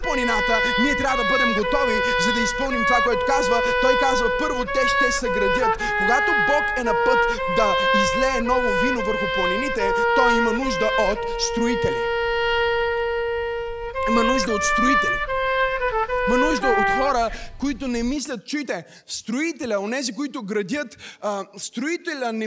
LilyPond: \new Staff \with { instrumentName = "oboe" } { \time 4/4 \tempo 4 = 112 b'2 cis''4 b'4~ | b'4 cis''8. b'2~ b'16~ | b'8. cis''4 b'8. a'16 gis'4~ gis'16~ | gis'8. ais'4 c''2 b'16~ |
b'8. c''4. ais'4. c''16~ | c''8. ais'2.~ ais'16~ | ais'2 c''4 d''4~ | d''8 c''4 b'16 a'16 b'4 g'4 | }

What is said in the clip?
планината, ние трябва да бъдем готови за да изпълним това, което казва, той казва, първо те ще съградят. Когато Бог е на път да излее ново вино върху планините, той има нужда от строители. Има нужда от строители. Има нужда от хора, които не мислят, чуйте, строителя, онези, които градят, а, строителя не